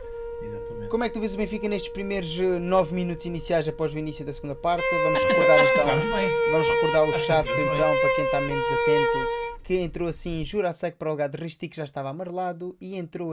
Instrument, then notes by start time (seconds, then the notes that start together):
violin
0.00 A#4
4.78 C5
5.84 A#4
7.45 C5
8.49 A#4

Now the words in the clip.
Exatamente. Como é que tu vês o Benfica nestes primeiros 9 minutos iniciais após o início da segunda parte? Vamos recordar que então. Vamos recordar o Acho chat estamos bem. então, para quem está menos atento, que entrou assim Jurasek para o lugar de Risti, que já estava amarelado, e entrou